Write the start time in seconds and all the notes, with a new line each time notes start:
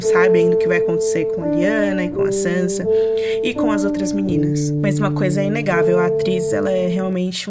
0.01 A3
1.40 D4
2.14 G3
2.82 A3
3.55 D4
4.28 D3
5.70 A3